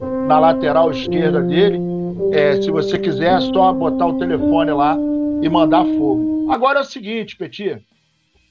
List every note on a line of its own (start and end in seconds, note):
0.00 1.06 C4
1.06 2.15 F3
2.18 3.27 G3
3.28 4.37 C4
4.39 5.46 D4
5.46 6.55 D#4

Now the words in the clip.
na lateral esquerda dele. É, se você quiser, é só botar o telefone lá e mandar fogo. Agora é o seguinte, Petit.